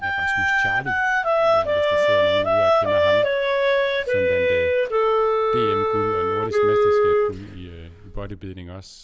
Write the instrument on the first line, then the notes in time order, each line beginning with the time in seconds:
clarinet
0.00 G5
0.84 F#5
1.24 E5
1.65 D5
2.44 E5
2.85 D5
3.24 C#5
4.07 B4
4.90 A4
6.50 G#4